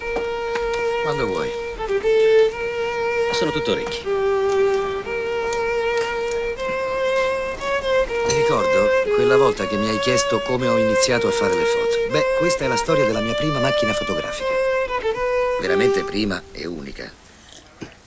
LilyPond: \new Staff \with { instrumentName = "violin" } { \time 4/4 \tempo 4 = 119 ais'2.~ ais'8 a'16 g'16 | a'4 ais'2. | g'2 ais'2~ | ais'4 c''2 cis''8 c''8 |
ais'4 c''4 gis'4 cis''4~ | cis''4 c''4 ais'2 | c''4 ais'8 c''8 d''2~ | d''8 c''4 b'16 a'16 b'4 g'4 | }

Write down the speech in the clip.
Quando vuoi. Sono tutto orecchi. Mi ricordo quella volta che mi hai chiesto come ho iniziato a fare le foto. Beh, questa è la storia della mia prima macchina fotografica. Veramente prima e unica.